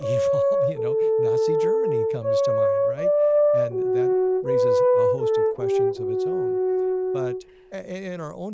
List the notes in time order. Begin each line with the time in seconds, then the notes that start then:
0.00 C#5
0.75 A4
2.21 C#5
2.97 D5
3.70 F#4
4.44 B4
5.18 A4
5.58 G4
5.95 F#4